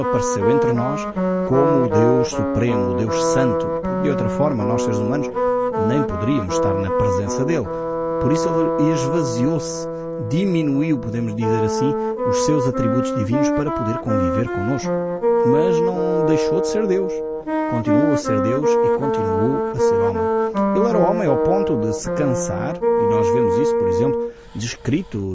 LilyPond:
\new Staff \with { instrumentName = "bassoon" } { \time 4/4 \tempo 4 = 79 b8 ais8 gis8 fis8 e8 dis8 cis8 b,8 | e4 fis4 b,4 b8 a8 | gis8 e8 b8 b,8 e2~ | e2. a4 |
b8. c'8. d'8 e'8 c'8 f'8 f8 | ais4 dis2 dis'8 d'8 | c'8 ais8 a4 ais8 a8 g8 f8 | dis4 f4 ais2 | }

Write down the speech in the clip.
apareceu entre nós como o Deus Supremo, o Deus Santo, porque de outra forma nós seres humanos nem poderíamos estar na presença dele. Por isso ele esvaziou-se, diminuiu, podemos dizer assim, os seus atributos divinos para poder conviver conosco. Mas não deixou de ser Deus. Continuou a ser Deus e continuou a ser homem. Ele era homem ao ponto de se cansar, e nós vemos isso, por exemplo, descrito